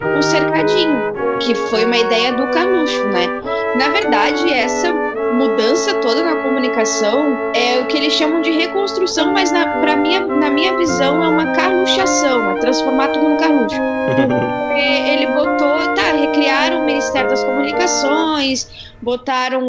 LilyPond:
<<
  \new Staff \with { instrumentName = "trumpet" } { \time 4/4 \tempo 4 = 105 ais'4 b'4 cis''2 | d''2 e''4 fis''4 | e''8 d''8 e''2.~ | e''1 |
f''2 e''4 f''4 | g''4 f''4 g''2 | gis''4 g''2 f''4 | g''2 f''2 | }
  \new Staff \with { instrumentName = "horn" } { \time 4/4 g'4 gis'4 fis'8 gis'8 ais'4 | b'2 a'2 | gis'4 a'2.~ | a'1~ |
a'4 g'2 a'4 | c''4. ais'2~ ais'8 | c''4 d''4 c''4. ais'8~ | ais'4 c''2 ais'8 gis'8 | }
  \new Staff \with { instrumentName = "trombone" } { \time 4/4 dis'2 cis'4 fis'4~ | fis'4 g'4 e'4 d'8 cis'8 | d'4 cis'2.~ | cis'1 |
d'2 c'4.~ c'16 d'16 | dis'4 f'4 dis'2~ | dis'4 d'4 dis'4 f'4 | dis'2. d'4 | }
  \new Staff \with { instrumentName = "tuba" } { \time 4/4 dis4 gis4 ais4 fis4 | b2 cis'4 d'4 | b4 a2.~ | a1 |
d'4 b4 c'4 f4 | c'4 d'4 dis'4 d'4 | c'4 b4 c'4 d'4 | dis'8 d'8 c'8 ais8 gis4 ais4 | }
>>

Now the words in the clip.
o cercadinho, que foi uma ideia do Carluxo, né? Na verdade, essa mudança toda na comunicação é o que eles chamam de reconstrução, mas na, pra minha, na minha visão é uma carluxação, é transformar tudo no Carluxo. Porque ele botou, tá, recriaram o Ministério das Comunicações, botaram